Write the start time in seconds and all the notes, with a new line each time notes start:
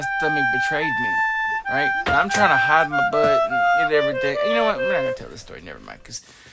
0.00 G5
0.79 A5
1.64 G5
2.06 F5
2.27 G5
2.90 F5
3.11 E5
3.49 F5
3.91 D5
4.12 C5
4.33 D5
4.75 C5